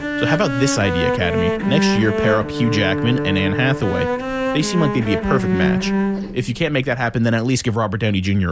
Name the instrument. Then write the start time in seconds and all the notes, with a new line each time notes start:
cello
0.00 D4
0.40 C#4
0.81 B3
1.19 A3
1.62 G3
2.01 A3
2.42 D3
3.81 B3
4.19 C4
4.60 G#3
5.04 A3
5.22 G3
5.39 F#3
5.82 G3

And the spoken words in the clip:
So, how about this idea, Academy? Next year, pair up Hugh Jackman and Anne Hathaway. They seem like they'd be a perfect match. If you can't make that happen, then at least give Robert Downey Jr.